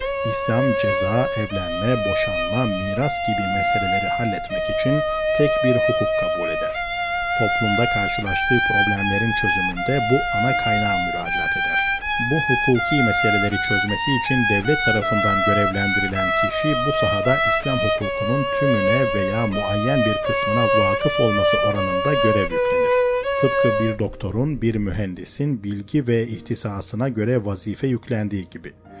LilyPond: \new Staff \with { instrumentName = "violin" } { \time 4/4 \tempo 4 = 80 cis''2 dis''2 | f''2 dis''2~ | dis''4 f''2 g''4 | gis''4 f''2 g''4 |
gis''4 f''4 fis''8 ais''8 gis''8 fis''8 | e''4 fis''8 e''8 dis''4 e''8 dis''8 | cis''2 dis''4 cis''4 | d''4 cis''4 b'4 cis''4 | }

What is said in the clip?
İslam ceza, evlenme, boşanma, miras gibi meseleleri halletmek için tek bir hukuk kabul eder. Toplumda karşılaştığı problemlerin çözümünde bu ana kaynağa müracaat eder bu hukuki meseleleri çözmesi için devlet tarafından görevlendirilen kişi bu sahada İslam hukukunun tümüne veya muayyen bir kısmına vakıf olması oranında görev yüklenir. Tıpkı bir doktorun, bir mühendisin bilgi ve ihtisasına göre vazife yüklendiği gibi.